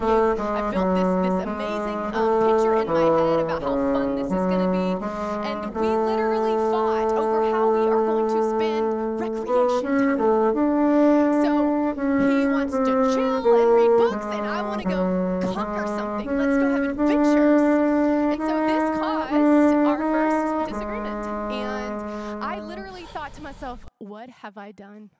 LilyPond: \new Staff \with { instrumentName = "bassoon" } { \time 4/4 \tempo 4 = 84 a8 gis8 fis4 gis4 a4 | e4 cis4 fis4 gis4 | a1~ | a4~ a16 b8 cis'8 a8 d'4~ d'16~ |
d'8. cis'4 c'4 ais4 gis16~ | gis8. fis4 gis4 cis'4 d'16~ | d'4.~ d'16 dis'4~ dis'16 d'4 | dis'4 gis2. | }